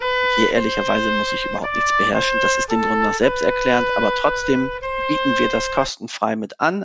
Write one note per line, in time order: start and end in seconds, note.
0.00 0.54 B4
0.54 1.61 C5
1.62 2.13 D5
2.13 2.67 C5
2.68 3.21 A4
3.21 4.81 B4
4.81 5.89 C5